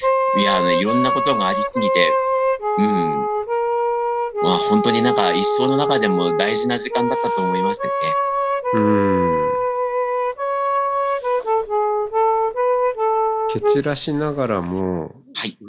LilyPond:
\new Staff \with { instrumentName = "saxophone" } { \time 4/4 \tempo 4 = 139 c''2 cis''2 | c''2 gis'2 | ais'2 gis'2~ | gis'1 |
ais'2 cis''2 | b'1 | cis''2 b'8 a'8 gis'4 | a'4 b'4 a'4. gis'8 | }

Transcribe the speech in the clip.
いや、あのいろんなことがありすぎて、うん。まあ本当になんか一生の中でも大事な時間だったと思いますね。うん。蹴散らしながらも、はい。